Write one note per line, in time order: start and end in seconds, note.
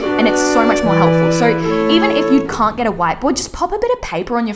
0.00 0.84 D4
0.00 0.81 F#4
0.00 1.62 D5
0.07 0.83 B3
0.81 1.65 E3
0.81 2.47 E4
0.81 1.62 B4
1.62 2.47 A3
1.62 2.43 A4
1.62 2.48 C#5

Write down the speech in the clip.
and it's so much more helpful. So even if you can't get a whiteboard, just pop a bit of paper on your